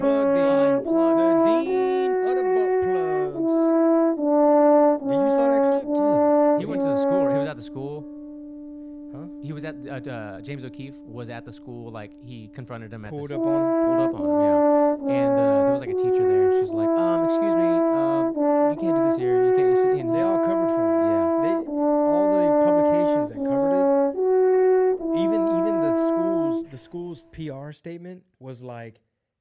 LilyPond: \new Staff \with { instrumentName = "horn" } { \time 4/4 \tempo 4 = 72 cis'4 e'4 fis'2 | e'4 d'4 cis'4 d'4 | cis'4 d'2.~ | d'1 |
e'4 d'4 cis'4 fis'4 | e'2 d'8 e'8 fis'4 | e'2 d'2 | cis'4 fis'4 e'2 | }